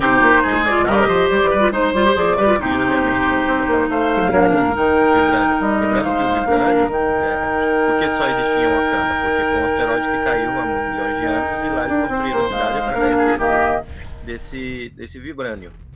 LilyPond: <<
  \new Staff \with { instrumentName = "flute" } { \time 4/4 \tempo 4 = 139 c''4. d''8 dis''4 d''4 | c''4 d''4 c''2~ | c''4 f''2 g''4~ | g''4 dis''4 f''2 |
g''1~ | g''1~ | g''1~ | g''4 f''2 dis''4 | }
  \new Staff \with { instrumentName = "oboe" } { \time 4/4 g'4 gis'4 ais'8 c''4 b'8 | c''4. b'8 g'2~ | g'4 c''4 ais'2~ | ais'2 c''4 ais'4~ |
ais'1~ | ais'1~ | ais'1 | c''2 ais'8 gis'8 g'4 | }
  \new Staff \with { instrumentName = "clarinet" } { \time 4/4 dis'4. f'8 g'4.~ g'16 f'16 | dis'8 f'16 g'16 gis'8 g'16 f'16 dis'2~ | dis'2 d'4 dis'4~ | dis'2. d'4 |
dis'1~ | dis'1~ | dis'1~ | dis'2 d'4 ais4 | }
  \new Staff \with { instrumentName = "bassoon" } { \time 4/4 c'8 ais8 gis4 g8 f8 g16 e16 g8 | gis8 g8 f8 g8 c2 | c'8 ais8 a4 ais4 dis4~ | dis4 g4 gis4 ais4 |
dis1~ | dis1~ | dis2 dis'4. d'8 | c'8 ais8 gis4 ais4 dis4 | }
>>